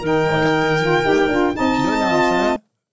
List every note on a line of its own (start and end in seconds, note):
0.00 1.02 D#3
0.00 0.78 D#4
0.00 1.53 A#4
0.00 1.56 G5
0.81 1.03 F4
1.03 1.28 D#4
1.03 1.28 G4
1.28 1.53 D4
1.28 1.53 F4
1.53 2.56 C4
1.53 2.04 D#4
1.53 2.56 D#5
1.53 2.56 A5
2.06 2.56 F4